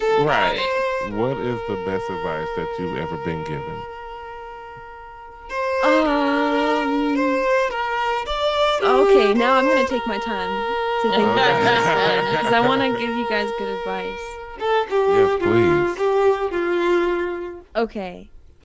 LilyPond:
\new Staff \with { instrumentName = "violin" } { \time 4/4 \tempo 4 = 109 a'8 ais'8 c''4 ais'2~ | ais'1~ | ais'2 c''4 ais'4~ | ais'4 c''4 ais'4 d''4 |
g'4 c''4 ais'2~ | ais'1~ | ais'2~ ais'8 a'8 g'4 | f'4 g'4 f'2 | }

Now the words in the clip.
right. What is the best advice that you've ever been given? Um. Okay, now I'm gonna take my time to think about this one because I want to give you guys good advice. Yes, please. Okay,